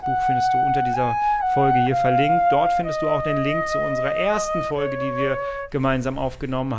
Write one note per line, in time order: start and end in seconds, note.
0.00 0.93 F#5
0.93 1.41 G#5
1.41 1.88 F#5
1.89 2.83 F5
2.83 4.74 D#5
4.75 5.71 C#5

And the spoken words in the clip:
Buch findest du unter dieser Folge hier verlinkt. Dort findest du auch den Link zu unserer ersten Folge, die wir gemeinsam aufgenommen